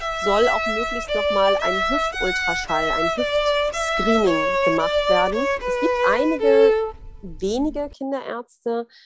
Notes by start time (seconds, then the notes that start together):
0.00 E5
1.08 D5
1.60 E5
2.12 F#5
2.68 E5
3.17 D5
3.73 E5
4.26 C#5
4.79 D5
5.33 C#5
5.60 B4
6.38 A4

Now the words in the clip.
soll auch möglichst nochmal ein Hüftultraschall, ein Hüftscreening gemacht werden. Es gibt einige wenige Kinderärzte,